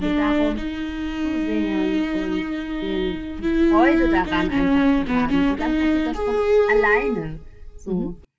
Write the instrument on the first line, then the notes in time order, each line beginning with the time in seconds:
viola
0.00 D4
0.57 D#4
3.42 E4
4.25 D#4
4.50 C#4
5.07 B3
5.29 C#4
5.58 D#4
6.14 G#4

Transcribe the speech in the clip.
es geht darum, zu singen und den, die Freude daran einfach zu haben. Und dann passiert das von alleine so. Mhm.